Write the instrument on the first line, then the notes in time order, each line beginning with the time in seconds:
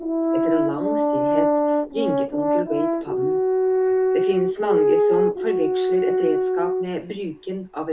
horn
0.00 E4
0.74 D4
1.90 C#4
2.31 D4
2.65 E4
3.07 F#4
4.57 G#4
5.36 F#4